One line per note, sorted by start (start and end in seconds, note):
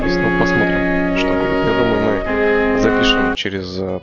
0.00 1.13 F3
0.00 2.24 C#4
0.00 1.11 G#4
0.00 0.56 C#5
0.58 3.35 D#5
1.13 2.25 F#3
1.13 2.25 A#4
2.25 3.35 G#3
2.25 3.35 C4
2.25 2.80 G#4
2.85 3.35 F#4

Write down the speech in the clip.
есть. Ну, посмотрим, что будет. Я думаю, мы запишем через